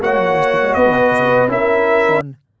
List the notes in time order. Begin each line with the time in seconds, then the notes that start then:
0.00 A#3 F#4 C#5 F#5
0.74 B3 B4 D#5
1.47 C#4 E4 A#4 E5